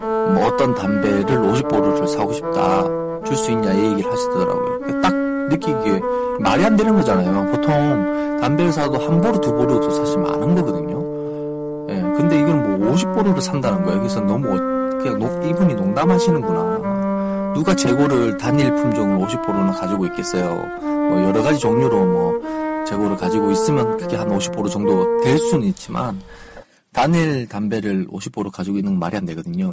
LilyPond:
\new Staff \with { instrumentName = "bassoon" } { \time 4/4 \tempo 4 = 75 a8 b8 cis'8 a8 d4 e4 | a4 b4 cis'4 a8 b8 | cis'8 a8 d'2 d4~ | d2. d'4 |
fis4 g4 c'4 f4 | ais8 a8 g4 cis'4 d'4 | e'4 f'4 d'4 ais4 | dis'4 a4 f4 ais4 | }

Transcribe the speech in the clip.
뭐 어떤 담배를 50보르를 사고 싶다. 줄 수 있냐 이 얘기를 하시더라고요. 딱 느끼기에 말이 안 되는 거잖아요. 보통 담배를 사도 한 보르 두 보르도 사실 많은 거거든요. 예, 근데 이건 뭐 50보루를 산다는 거예요. 그래서 너무 어- 그냥 농- 이분이 농담하시는구나. 누가 재고를 단일 품종을 50보루나 가지고 있겠어요. 뭐 여러 가지 종류로 뭐 재고를 가지고 있으면 그게 한 50보루 정도 될 수는 있지만 단일 담배를 50보루 가지고 있는 건 말이 안 되거든요.